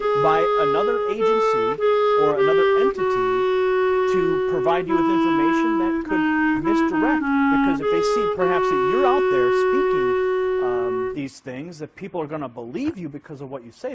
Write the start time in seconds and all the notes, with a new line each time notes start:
0.00 G#4
1.17 A4
1.77 G#4
2.34 G4
2.94 F#4
4.85 E4
6.05 D#4
6.61 E4
6.90 D#4
7.20 C#4
7.79 G#4
8.36 F#4